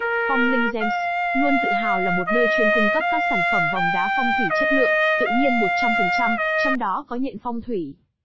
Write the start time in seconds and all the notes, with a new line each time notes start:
0.00 A#4
0.80 F5
2.26 D#5
3.00 F5
3.75 G5
4.50 D#5
5.25 F5
6.38 D#5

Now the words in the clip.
Phong Linh Gems luôn tự hào là một nơi chuyên cung cấp các sản phẩm vòng đá phong thủy chất lượng, tự nhiên 100%, trong đó có nhện phong thủy.